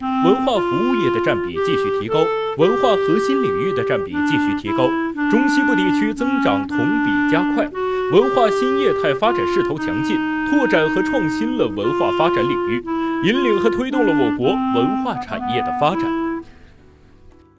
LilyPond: \new Staff \with { instrumentName = "clarinet" } { \time 4/4 \tempo 4 = 117 c'4 f'2 g'4 | a'4 g'2. | d'4 e'4 d'2 | cis'4 d'2 fis'4 |
g'2 f'4 dis'4~ | dis'2. f'4~ | f'4 e'4 f'4 d'4 | c'4. b16 a16 b4 e'4 | }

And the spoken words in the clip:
文化服务业的占比继续提高，文化核心领域的占比继续提高。中西部地区增长同比加快，文化新业态发展势头强劲，拓展和创新了文化发展领域，引领和推动了我国文化产业的发展。